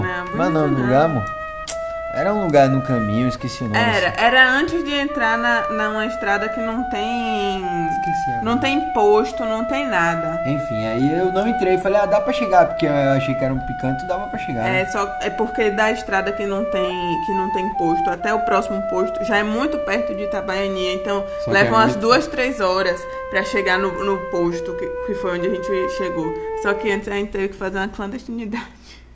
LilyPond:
\new Staff \with { instrumentName = "flute" } { \time 4/4 \tempo 4 = 71 cis''4 dis''4 e''4 dis''4 | cis''2 d''4 e''4 | fis''4 g''4 fis''4 e''4~ | e''4 fis''4 d''4 e''4 |
fis''2. e''8 d''8 | a''4 g''8 f''8 e''4 d''4~ | d''2. c''4~ | c''4 b'4 c''4 a'4 | }